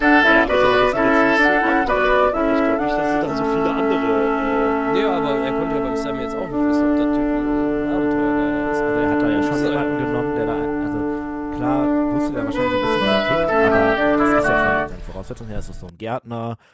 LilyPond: <<
  \new Staff \with { instrumentName = "flute" } { \time 4/4 \tempo 4 = 129 fis''8 e''8 d''4 e''4 fis''4 | d''4 e''4 fis''4 e''4~ | e''1~ | e''2 fis''2~ |
fis''1~ | fis''1~ | fis''1 | e''2 d''2 | }
  \new Staff \with { instrumentName = "oboe" } { \time 4/4 a'4 b'4 a'2 | b'4 a'2.~ | a'1~ | a'1~ |
a'1~ | a'1~ | a'2. b'4~ | b'4 a'8 g'4 e'8 fis'4 | }
  \new Staff \with { instrumentName = "clarinet" } { \time 4/4 d'8 e'8 fis'4 e'4 d'8 e'8 | fis'4 e'4 d'4 cis'4~ | cis'1~ | cis'2 d'2~ |
d'1~ | d'1~ | d'1~ | d'4 cis'4 d'4 a4 | }
  \new Staff \with { instrumentName = "bassoon" } { \time 4/4 d'8 cis'8 b4 cis'4 d'8 cis'8 | b4 cis'4 d'4 a4~ | a1~ | a2 d'2 |
d1~ | d1~ | d4 d'4. cis'8 b8 a8 | g8 e8 a4 d2 | }
>>